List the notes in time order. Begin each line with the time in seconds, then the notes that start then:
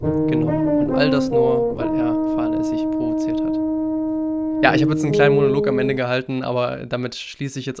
0.02 D#3
0.47 D#4
0.65 D4
0.89 C4
1.30 A#3
1.80 D#4
4.65 D#3
5.07 G#3